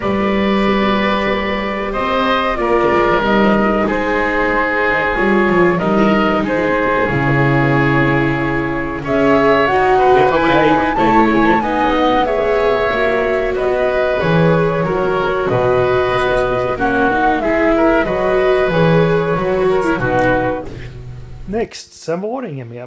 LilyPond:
<<
  \new Staff \with { instrumentName = "flute" } { \time 4/4 \tempo 4 = 93 d''2. dis''4 | d''4 dis''4 c''2 | cis''4 dis''4 c''4 cis''4~ | cis''2 e''4 fis''4 |
gis''4 a''8 gis''16 a''16 gis''8 fis''8 e''4~ | e''4 dis''4 cis''2 | dis''2 fis''4 e''4 | dis''4 cis''2 b'4 | }
  \new Staff \with { instrumentName = "oboe" } { \time 4/4 b'2. c''4 | ais'2 gis'2~ | gis'4 ais'4 gis'2~ | gis'2 cis''4. b'8~ |
b'4 cis''4 dis''4 cis''4~ | cis''4 b'2 ais'4 | b'2 fis'4 gis'8 ais'8 | b'2~ b'8 ais'8 fis'4 | }
  \new Staff \with { instrumentName = "viola" } { \time 4/4 g'1 | f'4 dis'2. | f'4 dis'2 e'4~ | e'2 gis'4 fis'4 |
e'8 dis'8 e'4 dis'4 gis'4 | fis'2 gis'4 fis'4~ | fis'2 cis'8 dis'8 e'4 | fis'4 gis'4 fis'8. e'16 dis'4 | }
  \new Staff \with { instrumentName = "double bass" } { \time 4/4 g2. c'4 | ais8 gis8 g4 gis2 | g8 f8 g4 gis4 cis4~ | cis2 cis'4 dis'4 |
e'4 a4 b2 | ais4 b4 e4 fis4 | b,4 b4 ais4 gis4 | fis4 e4 fis4 b,4 | }
>>